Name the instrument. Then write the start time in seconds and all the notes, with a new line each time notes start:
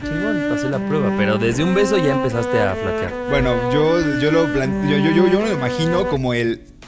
cello
0.01 D4
0.72 G3
1.57 C4
2.31 B3
2.70 A3
3.09 B3
3.85 D4
4.64 G3
5.40 B3